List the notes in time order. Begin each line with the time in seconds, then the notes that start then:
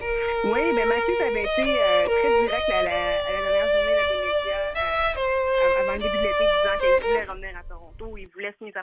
0.00 A#4
1.44 D#5
1.65 D5
2.06 A#4
2.47 D#5
2.89 D5
4.74 E5
5.15 C5
6.00 D5
6.79 C5
7.02 A#4